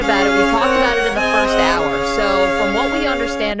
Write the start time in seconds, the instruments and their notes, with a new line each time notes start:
0.00 cello C#4, viola G#4, violin C#5 F5
0.58 cello C4, viola A#4, violin F#5
0.88 cello A#3
1.15 cello C4, viola G#4, violin D#5 G#5
1.48 violin F#5
1.76 cello C#4, violin C#5 F5